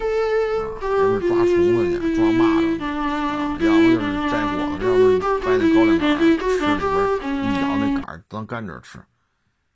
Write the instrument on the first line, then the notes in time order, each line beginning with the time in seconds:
viola
0.00 A4
0.81 G4
1.21 F4
2.00 E4
2.79 D4
3.59 E4
3.99 D4
4.80 F#4
5.21 G4
5.42 F#4
5.60 E4
6.00 D4
6.19 E4
6.40 F#4
6.59 D4
6.79 G4
7.21 C#4